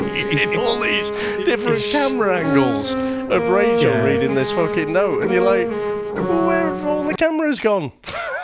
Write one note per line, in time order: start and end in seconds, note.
0.00 2.38 G#3
2.40 2.82 C#4
2.82 3.29 C4
3.34 4.28 A#3
4.28 5.23 G#3
5.26 5.69 A#3
5.69 6.17 G#3
6.19 7.14 F#3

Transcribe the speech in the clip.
in all these different camera angles of Rachel yeah. reading this fucking note, and you're like, well, where have all the cameras gone?